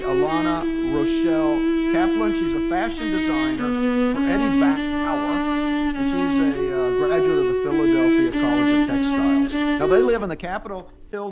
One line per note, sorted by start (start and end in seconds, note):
0.00 0.27 F#4
0.27 0.57 D#4
0.61 2.97 E4
2.97 3.56 D#4
3.58 4.15 B3
4.15 4.75 C#4
4.75 5.94 D4
5.94 6.53 C#4
6.55 7.70 F#4
7.70 8.30 E4
8.33 8.88 D4
8.88 9.47 C#4
9.51 9.80 D4
9.80 10.10 F#4